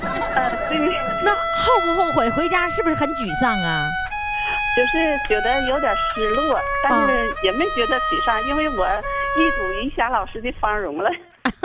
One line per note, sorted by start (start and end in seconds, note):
0.00 3.27 E5
3.27 4.09 F#5
4.10 5.29 G#5
5.29 5.70 F#5
5.73 6.13 E5
6.13 6.55 D#5
6.55 7.35 C#5
7.35 8.99 D#5
9.01 9.84 C#5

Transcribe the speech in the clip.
啊，对，那后不后悔？回家是不是很沮丧啊？就是觉得有点失落，但哦是也没觉得沮丧，因为我一睹于霞老师的芳容了，